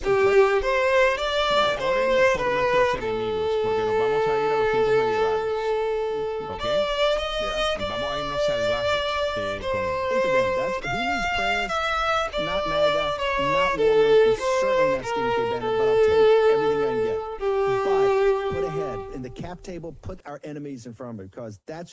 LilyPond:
\new Staff \with { instrumentName = "violin" } { \time 4/4 \tempo 4 = 100 g'4 c''4 d''4 c''4 | b'4 a'2.~ | a'2. d''4 | dis''4 d''2. |
c''2 f''4. e''8~ | e''8 d''4. cis''4 a'4 | c''4 ais'4 a'2~ | a'4 g'2. | }